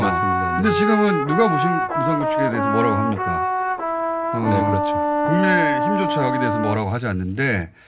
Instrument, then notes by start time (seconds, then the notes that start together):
trombone
0.00 F#4
0.63 G#4
1.27 F#4
1.90 E4
2.20 D#4
2.53 C#4
3.16 F#4
3.78 E4
4.43 D4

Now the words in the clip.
맞습니다. 네. 근데 지금은 누가 무상, 무상급식에 대해서 뭐라고 합니까? 어, 네, 그렇죠. 국민의 힘조차 여기 대해서 뭐라고 하지 않는데